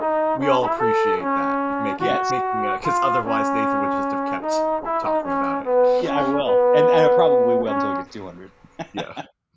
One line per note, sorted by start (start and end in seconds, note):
0.00 0.40 D#4
0.40 0.60 C#4
0.64 0.79 E4
0.79 1.19 A4
1.19 2.00 C#4
2.00 2.80 F#4
2.84 3.24 F4
3.24 4.42 C#4
4.42 4.82 D#4
4.85 5.04 E4
5.04 5.24 D#4
5.24 5.64 C#4
5.64 6.04 B3
6.04 6.44 C#4
6.44 7.65 B3
7.65 8.06 C#4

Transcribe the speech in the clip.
We all appreciate that making Yes. making because otherwise Nathan would just have kept talking about it. Yeah, I will, and, and I probably will until I get 200. Yeah,